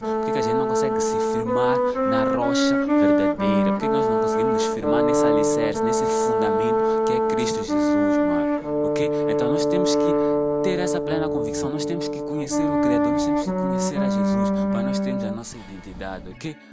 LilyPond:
\new Staff \with { instrumentName = "bassoon" } { \time 4/4 \tempo 4 = 125 a2. b4 | c'4 cis'4 d'4 g4 | a2 d2 | a1 |
d'2 d2~ | d1~ | d2 d'2 | fis4 g2. | }